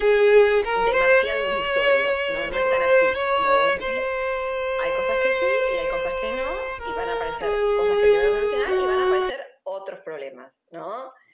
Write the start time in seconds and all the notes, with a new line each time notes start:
0.00 G#4
0.64 A#4
0.92 C5
1.23 C#5
2.52 C5
3.14 C#5
3.80 C5
6.78 A#4
7.40 G#4
8.68 F#4